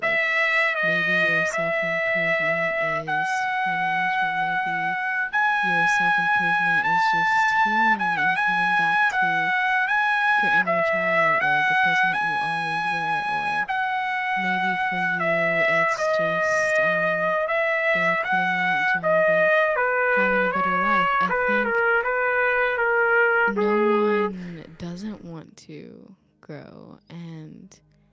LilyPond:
\new Staff \with { instrumentName = "trumpet" } { \time 4/4 \tempo 4 = 79 e''4 dis''4 e''2 | fis''2. gis''4~ | gis''4 a''4. gis''16 fis''16 gis''4 | fis''4 gis''4 e''4 fis''4 |
gis''2 fis''2 | e''4 dis''2 e''4 | fis''4 dis''4 b'4 cis''4 | b'8 ais'8 b'4 ais'4 gis'4 | }